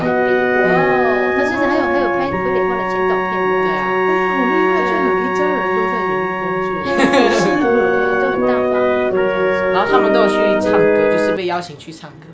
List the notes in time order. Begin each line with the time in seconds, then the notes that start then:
0.00 B3 F#4 D#5 F#5
0.76 G#5
1.52 C#4 F4 C#5
2.30 F#3 F#4 A#5
6.84 C#4 F4 G#5
7.60 A#3 F#4 F#5
8.36 B3 D#5
8.73 B4
9.10 F#3 A#4 C#5
9.87 G3 D#4 D#5
10.61 G#4 B4
10.68 G#3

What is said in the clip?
拍 MV，哇！他甚至还有还有拍傀儡花的前导片的样子。对啊。哎，好厉害！所以你们一家人都在演艺工作， 很适合哦。对，就很大方，他们家的小。然后他们都有去唱歌，就是被邀请去唱歌。